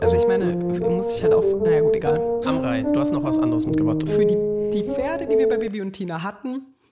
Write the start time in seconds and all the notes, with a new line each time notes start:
0.01 A#3
0.41 F3
0.80 A#3
1.21 A3
1.41 G3
1.59 A3
2.04 A#3
2.43 C4
2.83 D4
3.23 D#4
3.66 D#3
4.07 G#3
4.86 C#4
5.27 A3